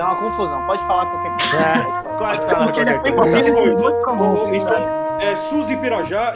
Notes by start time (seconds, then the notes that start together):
0.00 F4
2.04 D#4
3.06 A#3
4.08 D#4